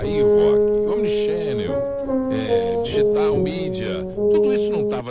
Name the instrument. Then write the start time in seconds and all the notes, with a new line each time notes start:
tuba
0.01 G#3
1.66 C#4
2.06 C4
2.48 A#3
2.92 G#3
3.34 F#3
4.16 G#3